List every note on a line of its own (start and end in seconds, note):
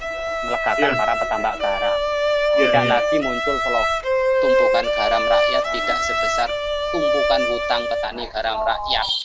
0.00 1.59 E5
1.59 3.21 D5
3.21 4.02 E5
4.03 4.83 C5
4.83 5.64 D5
5.64 6.45 E5
6.47 8.09 D5